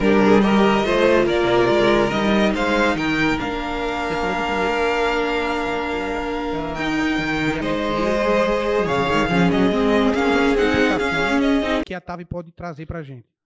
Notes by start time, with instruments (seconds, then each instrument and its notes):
0.00 cello G3, viola D4, violin G4 A#4
0.24 violin G#4
0.41 viola G4, violin A#4 D#5
0.83 cello A3, viola F4, violin C5
1.25 cello A#3, violin A#4 D5
1.68 cello G#3
2.09 cello G3, viola D#4, violin D#5
2.53 cello G#3, violin C5 F5
2.95 cello D#3, violin A#4 G5
3.38 cello A#3, viola D4, violin F5
6.74 cello D#4, viola D#4, violin G5
7.18 cello D#3
7.60 cello G#3, violin C5 D#5
8.03 viola G#4
8.86 cello C#3, violin C#5 F5
9.08 cello D#3
9.28 cello F3, viola C#4, violin G#4
9.50 cello F#3, violin D#5
9.70 cello G#3, viola C4
10.13 cello A#3, viola C#4, violin F5
10.54 cello C4, viola D#4, violin F#5
10.98 cello C#4, viola C#4, violin F5
11.40 violin D#5
11.62 cello C4, viola D#4